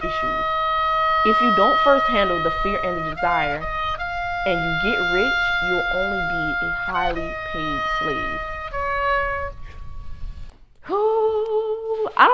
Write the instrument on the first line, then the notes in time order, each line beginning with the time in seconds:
oboe
0.00 D#5
3.15 F5
3.60 D#5
3.98 F5
6.93 F#5
7.15 D#5
8.71 C#5